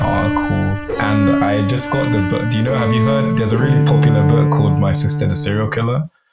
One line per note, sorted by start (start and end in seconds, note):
0.00 0.90 D4
0.93 1.77 C#4
1.77 2.67 D4
2.69 3.58 A3
3.58 5.82 D3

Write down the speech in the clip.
article. And I just got the book. Do you know? Have you heard? There's a really popular book called My Sister, the Serial Killer,